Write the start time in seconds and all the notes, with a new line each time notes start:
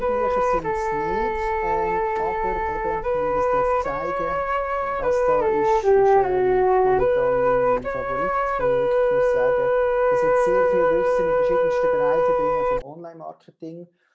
0.00 B4
0.63 A4
3.03 B4
3.83 C#5
5.03 B4
5.41 A4
5.83 G4
6.22 F#4
6.99 B4
7.84 C#5
8.59 B4